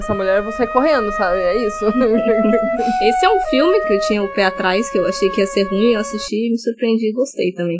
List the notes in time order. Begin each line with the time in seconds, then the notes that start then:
0.00 D#5
2.09 E5
2.76 F#5
3.44 D#5
4.19 C#5